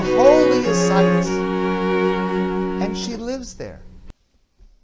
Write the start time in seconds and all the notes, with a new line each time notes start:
0.00 B2 D#4 F#4 B4
0.62 F3 C#4 G#4 C#5
1.23 F#3 F#4 A#4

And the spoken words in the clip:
holiest sights. And she lives there.